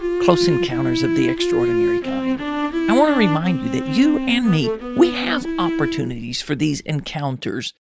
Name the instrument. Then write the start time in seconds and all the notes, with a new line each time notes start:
viola
0.00 F4
0.70 E4
1.37 F4
2.02 C4
2.38 D4
2.72 E4
3.07 D4
3.40 C4
4.43 B3
4.61 A3
4.80 B3
5.44 E4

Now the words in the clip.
close encounters of the extraordinary kind. I want to remind you that you and me, we have opportunities for these encounters